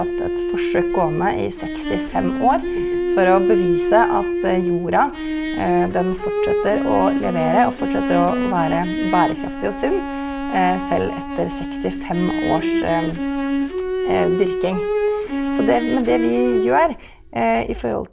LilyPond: \new Staff \with { instrumentName = "viola" } { \time 4/4 \tempo 4 = 114 f'2. dis'8 d'8 | c'4 f'2.~ | f'4.~ f'16 dis'4 f'8 fis'8 gis'16~ | gis'8. cis'4 b4 cis'4 b16~ |
b16 cis'8 dis'4 cis'2~ cis'16~ | cis'2. dis'4 | e'8 dis'8 cis'4 fis'2 | gis'4 cis'4 dis'8 e'8 fis'4 | }